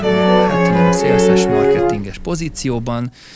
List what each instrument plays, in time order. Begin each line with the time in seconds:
0.00 cello F#3, horn A3, flute A4, violin D5
0.25 horn B3
0.48 cello F3, horn C#4, flute G#4, violin C#5
0.73 violin B4
0.98 cello F#3, violin A4
1.24 flute F#4
1.48 cello C#3, violin G#4
1.74 flute F4